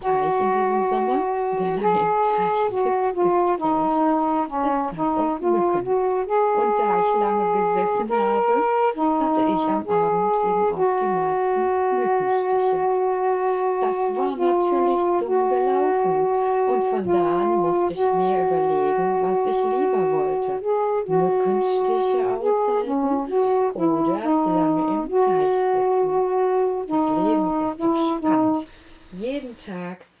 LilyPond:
\new Staff \with { instrumentName = "saxophone" } { \time 4/4 \tempo 4 = 67 fis'2 gis'4 fis'8 f'8 | dis'4 cis'8 dis'8 f'8 fis'8 gis'4~ | gis'4 ais'4 dis'4 gis'4 | fis'1 |
f'4 fis'2 f'4 | fis'2. gis'8 fis'8~ | fis'4 gis'8 cis'8 fis'8 e'8 dis'4 | fis'2 dis'4 e'8 dis'8 | }